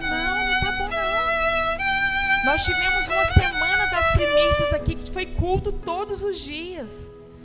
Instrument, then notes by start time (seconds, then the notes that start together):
violin
0.00 F#5
0.90 E5
1.78 G5
2.63 F#5
3.09 E5
3.30 F#5
3.41 G5
3.52 F#5
3.95 E5
4.18 D5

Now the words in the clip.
Não, não tá bom não. Nós tivemos uma semana das primícias aqui que foi culto todos os dias.